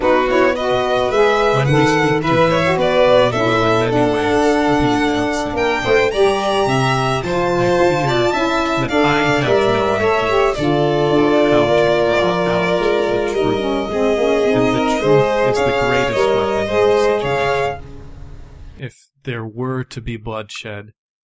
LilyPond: <<
  \new Staff \with { instrumentName = "violin" } { \time 4/4 \tempo 4 = 108 b'8 cis''8 dis''4 e''4 fis''4 | b'8 cis''8 d''4 e''4 fis''4~ | fis''2 g''4 ais''4~ | ais''4 a''2. |
f''4 e''2 d''4~ | d''1 | dis''1 | f''4 dis''2 f''4 | }
  \new Staff \with { instrumentName = "violin" } { \time 4/4 fis'4 b'2. | e''4 b'4 a'2~ | a'2 ais'8 c''8 d''4 | e''4 c''4. d''8 e''4 |
d''2 cis''4 a'4~ | a'4 ais'2.~ | ais'4 gis'4. ais'8 c''4 | cis''2 c''4 cis''4 | }
  \new Staff \with { instrumentName = "saxophone" } { \time 4/4 dis'8 e'8 fis'4 gis'4 a'4 | b'8. fis'4~ fis'16 e'4 d'4~ | d'2. g'4~ | g'4 f'2 e'4 |
a'4 ais'4 a'8 g'8 f'4~ | f'1 | dis'8 cis'8 c'8 cis'8 dis'4 gis'4~ | gis'4 ais'4 gis'2 | }
  \new Staff \with { instrumentName = "tuba" } { \time 4/4 b2 gis4 dis4 | e4 b4 cis'4 d'4~ | d'2 ais8 a8 g4 | c4 f4 f'4 cis'4 |
d'4 g4 a4 d4 | d'4 ais4 f4 gis4 | g4 gis8 ais8 c'4 gis4 | cis'4 g4 gis4 cis4 | }
>>